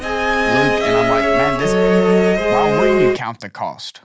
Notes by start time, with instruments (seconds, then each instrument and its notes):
0.00 cello C4, viola G#4, violin D#5 G#5
0.80 cello C#4, violin E5
1.20 violin C#5
1.58 cello F#3, viola A4, violin D#5
2.36 cello G#3, viola G#4, violin C5
2.78 viola F#4